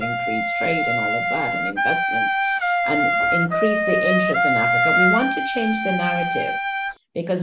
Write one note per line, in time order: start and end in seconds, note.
0.00 1.74 F5
1.75 2.60 G5
2.60 3.47 F5
3.50 4.33 D#5
4.33 5.19 F5
5.19 6.92 G5